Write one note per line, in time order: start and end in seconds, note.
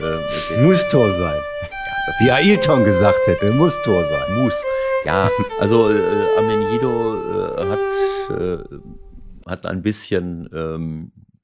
0.00 1.69 D5
1.70 2.55 G5
2.55 3.38 C5
3.38 4.62 D5
4.62 5.04 C5
5.07 5.49 B4
5.49 7.58 A4
7.58 8.43 G4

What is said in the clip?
muss Tor sein. Ja, das Wie Ailton gesagt hätte, muss Tor sein. Muss. Ja, also äh, Amenido äh, hat äh, hat ein bisschen, ähm,